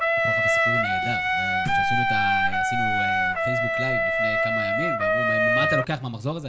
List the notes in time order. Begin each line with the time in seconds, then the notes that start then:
0.00 E5
0.83 F#5
1.67 G5
2.51 F#5
3.35 E5
4.99 D#5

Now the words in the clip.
הפועל חיפה סיפור נהדר. וכשעשינו את ה... עשינו אה, פייסבוק לייב לפני כמה ימים, ואמרו, "מה- מה אתה לוקח מהמחזור הזה?